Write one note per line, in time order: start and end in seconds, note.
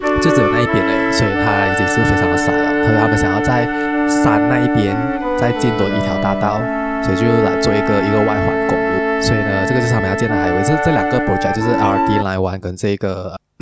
0.00 0.66 D4
0.00 0.64 F#4
0.00 5.20 A4
0.00 0.65 D5
0.65 1.31 C#4
0.65 1.30 E4
0.65 1.29 E5
1.29 6.54 D4
1.29 1.97 D4
1.29 5.85 F#5
1.97 3.91 D3
3.91 4.86 D4
4.86 5.18 C#4
5.20 5.54 B3
5.20 6.50 B4
5.54 5.86 A3
5.87 6.52 G3
5.87 10.25 E5
6.52 10.26 A3
6.52 10.27 C#4
6.52 12.22 A4
10.25 11.57 D4
10.25 11.56 D4
10.25 11.23 F#5
11.24 11.57 G5
11.56 12.22 C#4
11.56 12.21 E4
11.56 12.22 A5